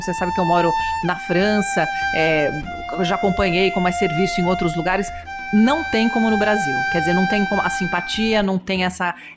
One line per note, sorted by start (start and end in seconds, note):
0.00 1.04 A5
1.04 2.62 G5
2.65 5.25 F5
5.25 8.41 G5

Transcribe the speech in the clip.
Você sabe que eu moro na França, é, eu já acompanhei como é serviço em outros lugares. Não tem como no Brasil. Quer dizer, não tem como a simpatia, não tem essa